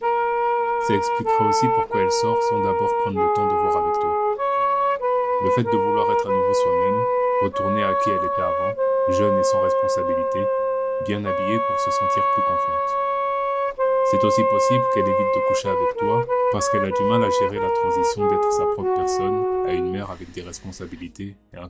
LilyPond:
\new Staff \with { instrumentName = "saxophone" } { \time 4/4 \tempo 4 = 96 ais'2 a'4 ais'4~ | ais'4 gis'2 cis''4 | b'4 ais'4 b'2 | cis''2 c''2~ |
c''2 cis''2~ | cis''2 c''2~ | c''4 b'8 ais'8 b'8 cis''8 b'4 | ais'4 gis'4 fis'2 | }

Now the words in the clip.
Ça expliquera aussi pourquoi elle sort sans d'abord prendre le temps de voir avec toi. Le fait de vouloir être à nouveau soi-même, retourner à qui elle était avant, jeune et sans responsabilité, bien habillée pour se sentir plus confiante. C'est aussi possible qu'elle évite de coucher avec toi parce qu'elle a du mal à gérer la transition d'être sa propre personne à une mère avec des responsabilités et un